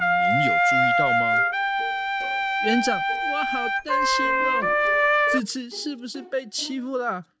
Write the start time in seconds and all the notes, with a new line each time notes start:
0.00 F5
1.52 G5
3.88 C5
4.62 D5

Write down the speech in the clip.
您有注意到吗？园长，我好担心哦！这次是不是被欺负了？